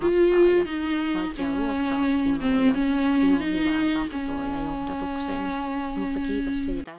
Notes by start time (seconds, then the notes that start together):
0.02 F4
0.65 D#4
1.37 C#4
2.40 C4
2.74 C#4
3.40 D#4
4.12 C#4